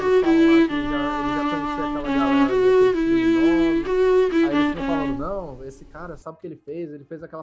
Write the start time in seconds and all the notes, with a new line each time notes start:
0.00 F#4
0.24 E4
0.68 D4
2.05 C#4
2.49 F#4
2.93 E4
3.85 F#4
4.31 E4
4.51 D4
4.77 C#4